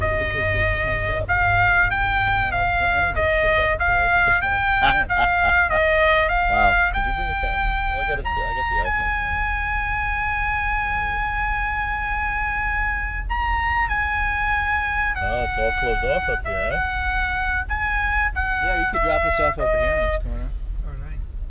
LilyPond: \new Staff \with { instrumentName = "trumpet" } { \time 4/4 \tempo 4 = 95 dis''2 f''4 g''4 | f''4 dis''4 f''4 g''4 | f''4 dis''4 f''4 g''4~ | g''4 ais''4 gis''2~ |
gis''1~ | gis''4 ais''4 gis''2 | fis''2 e''8 fis''4. | gis''4 fis''4 e''4 dis''4 | }